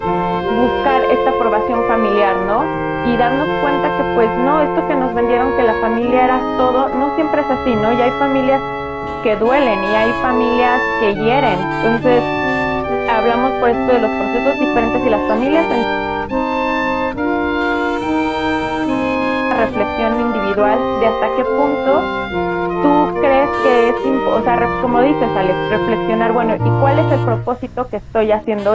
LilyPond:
<<
  \new Staff \with { instrumentName = "oboe" } { \time 4/4 \tempo 4 = 70 c''2 d''4 c''4~ | c''2 cis''4 dis''4 | e''2. gis''4 | a''4 fis''8 g''8 a''4 g''4 |
a''2 g''4 a''4 | f''4 g''4 gis''4 g''8 f''8 | dis''4 f''4. dis''8 d''4 | dis''8 d''8 c''2 ais'4 | }
  \new Staff \with { instrumentName = "saxophone" } { \time 4/4 a'8 ais'8 c''4. ais'4. | a'2 ais'4 gis'4~ | gis'2. cis''4~ | cis''4 a'4 d''2 |
e''4 d''8 c''8 ais'4 c''4 | ais'2 c''4 d''4 | c''2 ais'8 a'8 ais'4~ | ais'2~ ais'8 a'8 f'4 | }
  \new Staff \with { instrumentName = "saxophone" } { \time 4/4 f'2. g'4 | f'2. dis'4 | cis'2. e'4~ | e'4 d'8 e'8 fis'4 g'4~ |
g'4 fis'4 d'4 dis'4 | f'4 dis'2 d'4 | g'4 c'4 f'2 | dis'8 f'8 g'4 f'8. dis'16 d'4 | }
  \new Staff \with { instrumentName = "tuba" } { \time 4/4 f8 g8 a4 ais4 dis4 | f2 ais4 c'4 | cis'4 cis2 cis'4 | a4 d4 d'8 c'8 b4 |
c'4 d'4 g4 c'4 | d'4 dis'4 c'4 b4 | c'8 ais8 a8 g8 f4 ais8 a8 | g8 f8 dis4 f4 ais,4 | }
>>